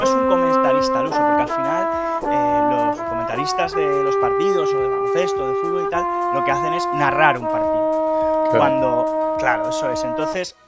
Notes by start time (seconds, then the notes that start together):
0.00 C4
1.12 D4
1.48 E4
2.24 D4
2.96 E4
3.35 F#4
3.72 G4
5.92 F4
7.40 D#4